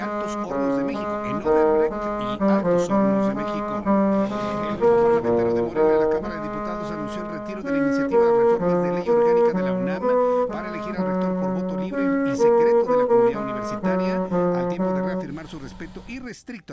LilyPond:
\new Staff \with { instrumentName = "bassoon" } { \time 4/4 \tempo 4 = 126 gis4 cis4 gis4 dis4 | gis4 g8 f8 g4 gis4 | g4 gis4 ais4 ais,4 | dis4 gis2. |
cis'4 ais4 f4 ais4 | fis4 b4 gis4 fis4~ | fis4 cis'4 ais4 b8 ais8 | gis4 fis4 f4 fis4 | }